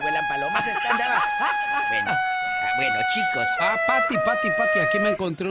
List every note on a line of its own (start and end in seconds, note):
0.00 2.05 G#5
2.05 3.57 F#5
3.57 4.09 E5
4.13 5.16 D#5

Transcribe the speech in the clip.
vuelan palomas. Esta andaba. bueno, ah, bueno, chicos. Ah, Pati, Pati, Pati, aquí me encontré